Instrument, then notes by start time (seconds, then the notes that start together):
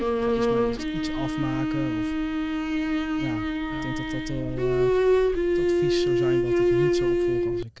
viola
0.00 A#3
0.79 D#4
4.57 F#4
5.34 F4